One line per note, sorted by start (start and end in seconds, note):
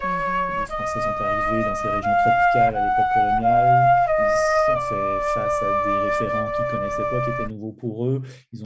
0.00 0.68 C#5
0.68 2.02 D#5
2.02 2.70 F5
2.73 3.41 F#5
3.41 4.07 F5
4.07 4.75 D#5
4.75 7.48 D5